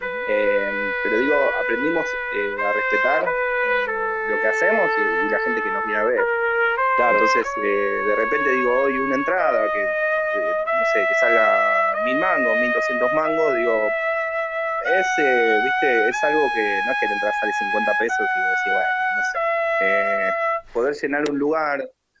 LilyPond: \new Staff \with { instrumentName = "trumpet" } { \time 4/4 \tempo 4 = 93 b'1 | c''4 b'4 a'2~ | a'4. ais'4 c''4 cis''8~ | cis''2~ cis''8 dis''4.~ |
dis''8 e''2 dis''4.~ | dis''8 e''2~ e''8 fis''4~ | fis''4 gis''2. | fis''2 e''2 | }